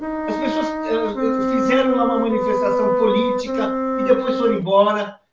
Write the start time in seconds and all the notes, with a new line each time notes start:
0.00 D#4
1.14 C4
2.28 B3
3.45 C4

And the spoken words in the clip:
As pessoas uh, fizeram lá uma manifestação política e depois foram embora.